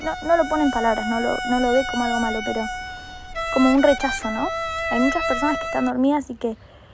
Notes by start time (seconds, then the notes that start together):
0.00 F#5
3.34 E5
3.78 F#5
3.99 G5
4.22 E5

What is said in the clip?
No, no lo pone en palabras, no lo, no lo ve como algo malo, pero como un rechazo, ¿no? Hay muchas personas que están dormidas y que